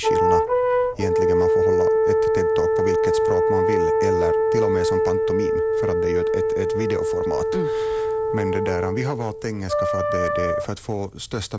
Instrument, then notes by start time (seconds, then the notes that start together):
horn
0.02 A4
0.48 B4
0.99 A4
9.68 D5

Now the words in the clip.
skillnad egentligen. Man får hålla ett TED-talk på vilket språk man vill, eller till och med som pantomim, för att det är ju ett, ett, ett videoformat. Mm. Men det där, vi har valt engelska för att, det, det, för att få största